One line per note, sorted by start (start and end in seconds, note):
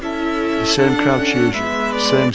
0.00 0.77 C#4
0.00 0.77 E4
0.00 1.52 A4
0.00 0.77 E5
0.77 1.15 D4
0.77 1.52 D4
0.77 1.53 F#5
1.15 1.53 C#4
1.52 2.29 G#3
1.52 2.30 B3
1.52 2.29 B4
1.52 1.91 E5
1.91 2.30 D5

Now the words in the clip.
The same crowd cheers you, the same